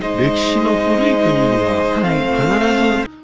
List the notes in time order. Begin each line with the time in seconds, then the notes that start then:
0.00 G#3 D#4 C5 D#5
2.03 A3 C4 F5